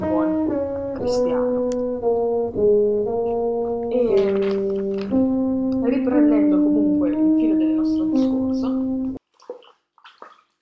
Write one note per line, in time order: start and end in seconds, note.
0.00 0.48 D#4
0.48 0.99 C#4
1.00 2.02 B3
2.02 2.52 A#3
2.56 3.05 G#3
3.05 4.07 A#3
4.08 5.09 G3
5.11 6.11 C4
6.11 7.12 D4
7.12 8.12 D#4
8.12 9.13 C4